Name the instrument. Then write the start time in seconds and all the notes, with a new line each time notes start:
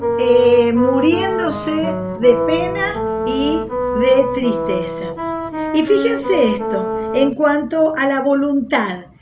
bassoon
0.00 A#3
0.73 B3
1.10 A3
1.47 G#3
1.81 F#3
2.21 E3
2.93 A3
3.68 B3
4.41 E3
5.15 E4
5.51 D#4
5.85 C#4
6.22 B3
6.58 A3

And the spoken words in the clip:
eh, muriéndose de pena y de tristeza. Y fíjense esto, en cuanto a la voluntad,